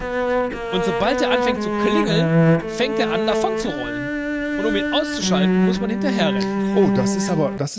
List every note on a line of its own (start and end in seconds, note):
0.00 0.51 B3
0.53 1.04 A#3
1.04 1.55 B3
1.55 2.07 G#3
2.07 2.59 E3
2.60 3.65 A3
3.65 5.21 D4
5.21 5.73 F#3
5.75 7.58 G3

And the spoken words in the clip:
Und sobald er anfängt zu klingeln, fängt er an, davon zu rollen. Und um ihn auszuschalten, muss man hinterherrennen. Oh, das ist aber, das